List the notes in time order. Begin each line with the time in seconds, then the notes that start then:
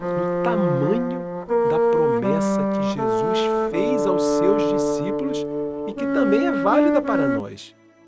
0.00 F3
1.47 A#3
2.21 G3
2.96 A3
3.70 D3
5.95 C#4
6.69 D4
7.02 C#4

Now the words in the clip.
no tamanho da promessa que Jesus fez aos seus discípulos e que também é válida para nós.